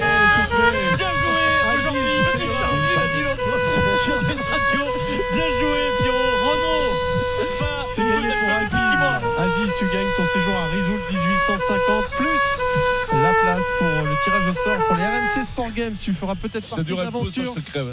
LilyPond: \new Staff \with { instrumentName = "oboe" } { \time 4/4 \tempo 4 = 124 gis'4 ais'8 c''8 cis''2 | c''4 cis''2 b'4~ | b'4 cis''4 b'2~ | b'1~ |
b'8 a'8 gis'4 fis'4 ais'4 | b'2. cis''4 | b'4 cis''4 b'4 a'4 | b'4 cis''4 b'8 a'8 gis'4 | }